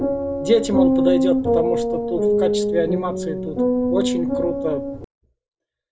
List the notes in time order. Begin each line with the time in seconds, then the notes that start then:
0.00 C#4
0.72 C4
1.44 A#3
2.16 G#3
2.87 F#3
3.56 B3
4.27 C#4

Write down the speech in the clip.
Детям он подойдет, потому что тут в качестве анимации тут очень круто.